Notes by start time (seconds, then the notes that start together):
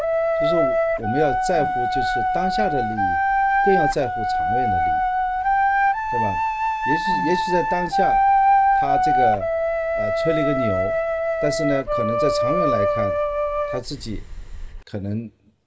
0.00 E5
1.01 F#5
2.95 G5
3.99 F#5
5.43 G5
5.92 A5
7.90 G5
8.86 F#5
9.39 E5
11.86 D5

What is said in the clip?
就是我们要在乎就是当下的利益，更要在乎长远的利益，对吧？也许也许在当下，他这个呃吹了一个牛，但是呢，可能在长远来看，他自己可能